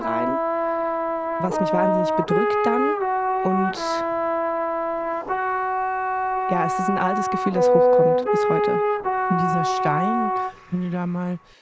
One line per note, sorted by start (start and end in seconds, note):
0.00 1.50 E4
1.52 2.27 D#4
2.27 3.00 G#4
3.00 3.75 F#4
3.75 5.25 E4
5.28 7.52 F#4
7.52 8.25 B3
8.25 9.00 G#4
9.04 10.54 F#4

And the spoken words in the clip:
rein, was mich wahnsinnig bedrückt dann. Und ja, es ist ein altes Gefühl, das hochkommt bis heute. Und dieser Stein, wenn du da mal